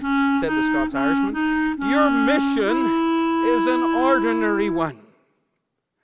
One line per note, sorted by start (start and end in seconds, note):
0.00 0.44 C#4
0.45 0.89 D#4
0.91 1.31 C#4
1.31 1.75 D#4
1.77 2.65 C#4
2.65 4.85 E4